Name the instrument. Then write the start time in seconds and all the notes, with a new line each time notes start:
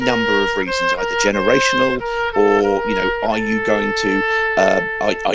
oboe
0.00 A#4
0.66 C5
0.97 A#4
1.32 C5
2.00 A#4
2.33 A4
2.62 A#4
3.30 A4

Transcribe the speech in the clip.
number of reasons, either generational or you know, are you going to uh, are, are